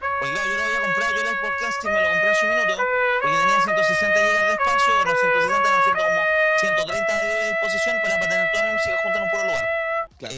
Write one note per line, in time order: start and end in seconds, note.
0.01 1.84 C#5
1.84 2.75 D#5
2.77 3.20 B4
3.20 3.66 C#5
3.67 4.58 D#5
4.58 5.04 C#5
5.05 5.48 B4
5.48 5.94 C#5
5.94 6.86 D#5
6.88 10.07 E5